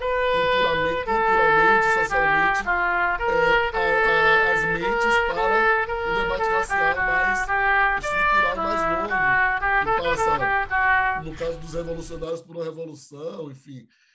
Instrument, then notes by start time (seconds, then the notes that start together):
oboe
0.00 B4
1.06 A4
2.09 G4
2.65 F4
3.18 A#4
3.72 A4
4.80 A#4
5.35 A4
5.87 A#4
6.38 A4
6.69 G4
6.95 F#4
7.47 G4
8.03 D5
8.54 E4
9.09 F#4
9.60 G4
9.85 A4
10.03 B4
10.17 A4
10.38 G4
10.70 F#4